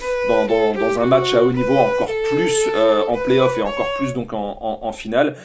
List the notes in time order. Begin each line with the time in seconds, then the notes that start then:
0.00 B4
0.48 A4
0.75 G4
1.00 F#4
1.55 B4
2.07 A4
3.13 B4
3.65 C#5